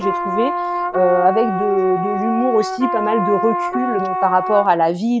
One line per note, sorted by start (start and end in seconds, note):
0.00 0.93 F4
0.93 2.80 F#4
2.80 3.72 F4
3.72 4.66 F#4